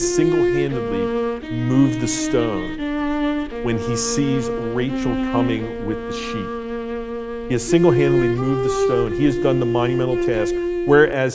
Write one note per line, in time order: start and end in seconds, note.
0.00 0.68 F4
0.71 1.40 A#3
1.42 2.78 D#4
2.78 3.48 D4
3.51 4.88 A#3
4.88 5.58 C4
5.59 7.67 A#3
7.67 8.37 F4
8.37 9.06 G4
9.07 11.13 F4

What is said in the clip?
single handedly moved the stone when he sees Rachel coming with the sheep. He has single handedly moved the stone. He has done the monumental task. Whereas